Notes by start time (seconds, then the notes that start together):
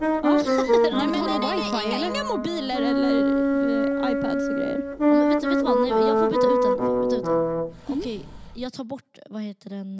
0.00 D#4
0.22 D4
0.45 C4
0.66 A#3
0.90 G#3
2.71 C#4
4.98 D4
5.41 C#4
5.63 B3
5.88 A3
6.31 B3
6.77 B2
7.22 E3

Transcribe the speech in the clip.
Ja. Nej, men nej, nej, wifi, inga, eller? inga mobiler eller eh, iPads och grejer. Ja, men vet, du- vet du vad? Nej, jag får byta ut den. Får jag byta ut den? Mm. Okej, jag tar bort, vad heter den?